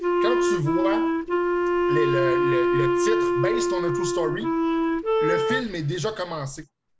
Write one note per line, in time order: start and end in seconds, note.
0.00 0.61 F4
0.62 1.23 E4
1.27 4.40 F4
4.40 5.01 E4
5.02 5.63 A4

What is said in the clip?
quand tu vois le, titre Based on a True Story, le film est déjà commencé.